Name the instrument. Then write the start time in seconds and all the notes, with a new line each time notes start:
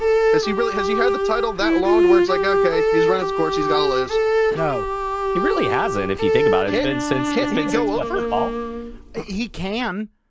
viola
0.00 A4
0.42 G4
1.61 E4
1.84 F4
2.27 G4
2.71 A4
3.20 G4
4.09 A4
4.56 G4
6.19 A4
6.65 D4
8.00 A#3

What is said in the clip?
Has he really has he had the title that long to where it's like okay, he's run his course, he's got to lose. No, He really hasn't, if you think about it. It's Can't- been since can't it's been he since go what, over? fall. he can,